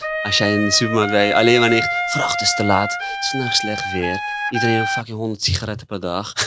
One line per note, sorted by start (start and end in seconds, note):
0.00 1.00 D#5
1.00 3.00 F5
3.00 4.00 G5
4.00 4.50 G#5
4.54 5.01 G5